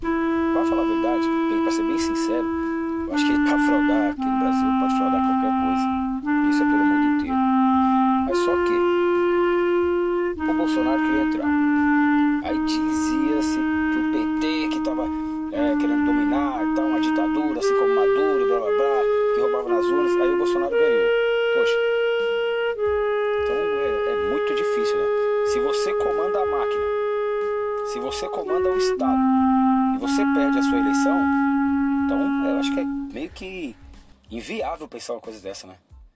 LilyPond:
\new Staff \with { instrumentName = "clarinet" } { \time 4/4 \tempo 4 = 58 e'2. d'4 | c'2 d'4 c'4 | f'2 dis'4 d'4 | dis'2. d'4 |
dis'4 g'4 gis'4 f'4 | ais'2 gis'2~ | gis'2.~ gis'8 fis'8 | c'4 cis'2. | }